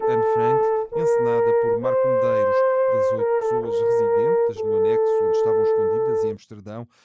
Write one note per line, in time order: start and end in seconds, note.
0.00 0.89 A4
0.92 1.81 A#4
1.81 3.18 C5
3.18 3.40 A#4
3.40 3.63 A4
3.64 4.55 A#4
4.55 6.37 A4